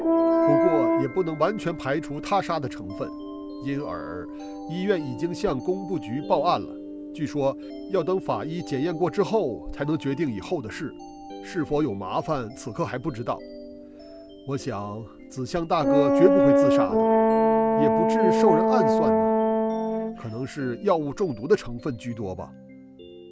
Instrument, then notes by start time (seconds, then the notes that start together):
horn
0.00 E4
1.08 D4
15.79 C#4
16.89 A3